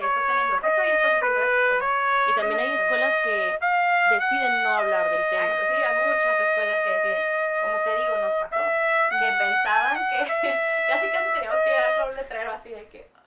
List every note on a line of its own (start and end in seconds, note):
0.00 0.59 C#5
0.62 1.21 D#5
1.21 1.80 B4
1.80 2.40 C#5
2.41 3.59 D#5
3.60 4.19 F5
4.19 4.78 F#5
4.78 8.49 D#5
8.51 9.11 E5
9.11 9.66 F#5
9.66 9.95 G#5
9.95 10.25 F#5
10.28 11.47 E5
11.49 12.08 D#5